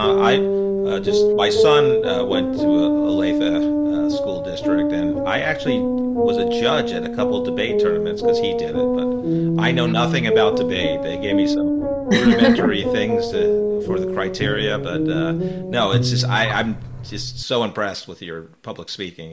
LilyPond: \new Staff \with { instrumentName = "tuba" } { \time 4/4 \tempo 4 = 117 g2 gis4 a4 | b8 c'8 d'2. | cis'4 d'4 cis'4 b4 | ais2 b4 gis4 |
ais4 b4 e2 | a8 b8 cis'4 d'4 cis'8 b8 | ais8 fis8 b8 ais8 gis4 fis4 | cis4 dis8 e8 fis4 b,4 | }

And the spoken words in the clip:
I uh, just my son uh, went to a Olathe uh, school district, and I actually was a judge at a couple debate tournaments because he did it, but I know nothing about debate. They gave me some rudimentary things to for the criteria, but uh, no, it's just I, I'm just so impressed with your public speaking.